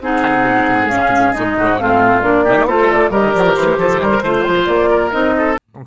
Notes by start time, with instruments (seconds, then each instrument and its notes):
0.00 bassoon C4, clarinet D#4, oboe G#4, flute F#5
0.88 bassoon C#4, clarinet C#4, flute F5
1.32 bassoon G#3, clarinet D#4, flute D#5
1.58 oboe F#4
1.77 bassoon A3, clarinet C4, oboe F4, flute F5
2.22 bassoon A#3, clarinet D4, flute D5
2.44 clarinet D#4, oboe G4
2.67 bassoon A3, clarinet F4, oboe A4, flute C5
2.89 flute D5
3.10 bassoon G3, clarinet G4, oboe A#4, flute D#5
3.32 bassoon F3, flute D5
3.54 bassoon E3, flute C5
3.77 bassoon F3, oboe A4
4.00 bassoon G3, oboe A#4
4.22 bassoon A3, clarinet F4, oboe C5
4.46 bassoon F3
4.65 bassoon A#3, flute D5
4.90 oboe A#4
5.11 bassoon C4, clarinet D#4, flute D#5
5.37 oboe A4